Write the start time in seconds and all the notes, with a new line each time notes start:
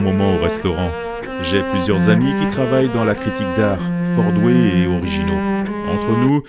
0.00 A3
0.59 A#3
1.25 C4
1.90 F3
2.21 G3
2.53 A3
2.84 A#3
3.15 C4
3.77 F3
5.02 G3
5.67 G#3